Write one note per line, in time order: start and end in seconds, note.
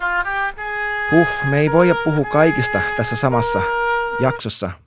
0.00 0.24 F4
0.24 0.51 G4
0.57 1.65 G#4
1.65 2.20 A#4
2.22 3.30 G#4
3.30 4.39 A#4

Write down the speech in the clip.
Huh, me ei voida puhua kaikista tässä samassa jaksossa,